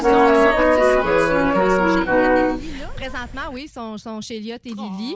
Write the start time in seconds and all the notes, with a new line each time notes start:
0.00 A#3 C#4 C#5 F#5
0.27 E5
0.51 B3 D#4 D#5
0.76 F#4 B4
1.02 E3 G#4 C#5
1.30 C#4
1.53 F#3 F#4 A#4
1.79 E4
2.05 B2 D#4 F#4 B4